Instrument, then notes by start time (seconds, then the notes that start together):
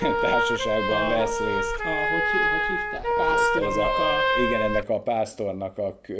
oboe
0.00 A#4
0.58 C5
1.18 A#4
1.78 G#4
3.03 A#4
3.61 C5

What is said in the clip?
társaságban A- vesz részt. A, hogy, hogy hívták? Ez Pásztornak a... Igen, ennek a pásztornak a